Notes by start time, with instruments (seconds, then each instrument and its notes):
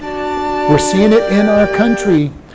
0.00 cello D4, viola F#4, violin D5 A5
1.09 cello A#3, viola G4, violin G5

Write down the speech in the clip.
We're seeing it in our country